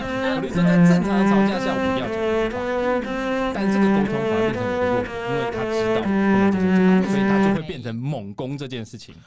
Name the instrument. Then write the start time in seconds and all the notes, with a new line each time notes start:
cello
0.00 C4
0.54 F3
1.02 G3
1.52 C4
2.04 A3
2.51 B3
3.05 C4
3.55 G3
4.06 A3
4.54 B3
5.06 A#3
5.52 A3
6.04 G3
6.52 F#3
7.05 G3